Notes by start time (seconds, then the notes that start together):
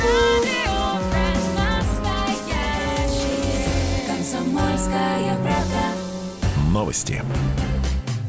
0.00 A#3
0.45 G#3
0.91 F#3
1.84 G#3
2.73 C#3
4.53 F#3